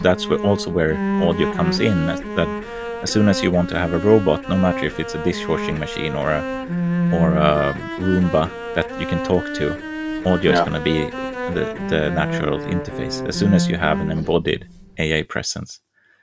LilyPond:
\new Staff \with { instrumentName = "cello" } { \time 4/4 \tempo 4 = 135 gis2 g4 gis8 fis8 | cis'4 gis4 ais4 c'4 | cis'2 c'4 ais4 | gis4 ais4 c'4 f4~ |
f4 f'8 e'8 d'8 c'8 ais4 | c'4 d'4 dis'4 d'8 c'8 | b4 c'8 b8 a8 g8 f8 e8 | d4 c4 f4 g4 | }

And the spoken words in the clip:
that's where also where audio comes in. As, that as soon as you want to have a robot, no matter if it's a dishwashing machine or a or a Roomba that you can talk to, audio is going to be the the natural interface. As soon as you have an embodied AI presence,